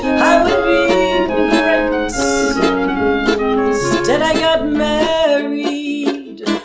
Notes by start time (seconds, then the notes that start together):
0.00 C4 D#4 D#5 G#5
0.44 C#4 G#4 C#5 F5
0.88 F#3 F#4 A#5
1.09 F4
1.26 G#3 D#4 C5 G#5
1.49 C#5
1.69 C5
1.91 F#5
2.12 C#4 G#4 F5
2.55 F#3 A#4 D#5
2.76 F5
2.87 F#5
2.94 G#3 G#4 F5
3.36 C4 D#5
3.56 C#5
3.80 C#3 F4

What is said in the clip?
I would have been great. Instead, I got married